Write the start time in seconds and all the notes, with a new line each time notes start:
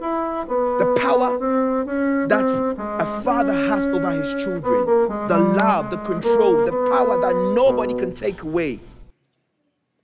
0.00 E4
0.47 B3
1.39 C4
1.85 C#4
2.28 C4
2.77 G#3
3.22 C#4
4.62 B3
4.85 A#3
5.07 G#3
5.30 G3
5.76 G#3
6.22 A#3
6.68 B3
7.64 B2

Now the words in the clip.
The power that a father has over his children, the love, the control, the power that nobody can take away